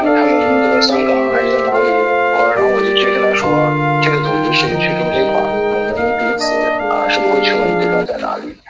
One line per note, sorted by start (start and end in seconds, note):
0.00 0.42 D4
0.00 0.89 A4
0.00 0.86 D5
0.00 0.89 F5
0.46 1.30 C4
0.89 1.71 G4
0.89 2.57 C5
0.89 1.73 E5
1.30 1.71 A#3
1.71 2.55 A3
1.71 2.55 F4
1.71 2.56 F5
2.55 3.41 G3
2.55 3.40 G4
2.55 7.22 A#4
2.55 3.40 D5
3.40 4.24 D3
3.40 4.69 F4
3.40 4.24 F5
4.24 4.67 D#3
4.24 5.93 G5
4.67 5.10 F3
4.67 6.37 D#4
5.12 5.50 G3
5.50 5.92 G#3
5.96 6.80 A#3
5.96 6.38 F5
6.37 8.06 D4
6.37 6.79 D#5
6.79 7.19 G#3
6.79 8.06 F5
7.19 7.61 G3
7.19 8.06 G#4
7.63 8.05 F3